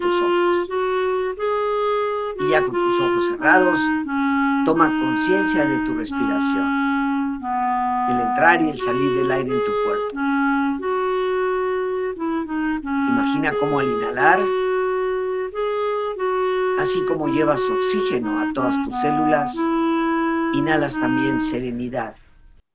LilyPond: \new Staff \with { instrumentName = "clarinet" } { \time 4/4 \tempo 4 = 89 f'4 fis'4 gis'4. fis'8 | f'4 dis'4 cis'4 dis'4~ | dis'4 cis'2 b4~ | b4 fis'4 gis'4 cis'4 |
fis'2 e'8 dis'8 cis'4 | gis'4 fis'2 gis'4 | fis'4. e'8 fis'4 dis'8 cis'8 | b4 e'2 dis'4 | }